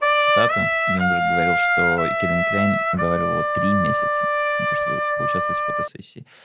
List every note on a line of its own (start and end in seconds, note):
0.00 0.49 D5
0.49 0.98 E5
0.99 1.97 F5
1.97 2.96 E5
2.97 5.88 D5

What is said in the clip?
цитата. Юнберг говорил, что Кельвин Клейн уговаривал его три месяца на то, чтобы поучаствовать в фотосессии.